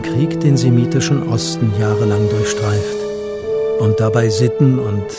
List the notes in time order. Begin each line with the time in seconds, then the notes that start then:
0.00 E3
1.69 G#3
3.41 A3
4.70 G#3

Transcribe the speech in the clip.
Krieg den semitischen Osten jahrelang durchstreift und dabei Sitten und